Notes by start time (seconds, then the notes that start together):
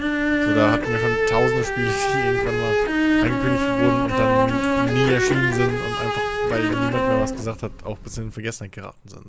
0.00 D4
0.83 A4
1.63 G4
2.47 G#4
2.86 D#4
3.28 C#4
4.09 C4
4.49 C#4
4.88 G#4
5.10 F#4
5.34 F4
5.52 G4
5.70 G#4
6.53 D#4
6.73 C#4
6.92 C4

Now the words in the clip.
So, da hatten wir schon tausende Spiele, die irgendwann mal angekündigt wurden und dann nie erschienen sind und einfach, weil niemand mehr was gesagt hat, auch bisschen in Vergessenheit geraten sind.